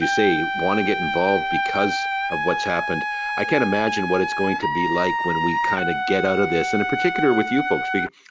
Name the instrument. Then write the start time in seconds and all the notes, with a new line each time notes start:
trumpet
0.00 G5
2.30 G#5
4.61 A#5
5.76 F#5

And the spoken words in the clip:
you say, want to get involved because of what's happened. I can't imagine what it's going to be like when we kind of get out of this, and in particular with you folks. Because